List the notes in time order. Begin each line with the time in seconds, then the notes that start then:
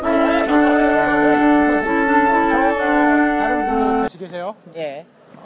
0.00 C#4 E4 A4 E5
0.45 D4 F#5
0.93 D3
1.38 D4
1.83 C#4 E4 A5
2.05 D4
2.30 E4
2.50 G5
2.74 D4 F#5
3.65 A3 C4